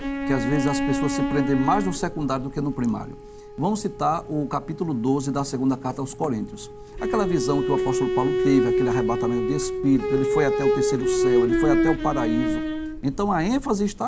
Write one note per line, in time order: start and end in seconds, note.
0.00 1.96 C#4
1.96 6.96 G#4
6.99 9.98 F#4
9.98 10.98 G#4
10.99 11.48 F#4
11.48 11.97 E4
11.97 12.97 D#4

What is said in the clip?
que às vezes as pessoas se prendem mais no secundário do que no primário. Vamos citar o capítulo 12 da segunda carta aos Coríntios. Aquela visão que o apóstolo Paulo teve, aquele arrebatamento de espírito, ele foi até o terceiro céu, ele foi até o paraíso. Então a ênfase está